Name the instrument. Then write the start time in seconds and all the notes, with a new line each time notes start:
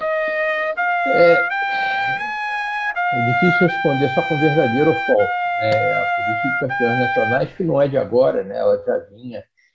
trumpet
0.00 D#5
0.76 F5
1.49 G5
2.19 G#5
2.95 F5
3.67 G5
5.18 F5
6.68 G5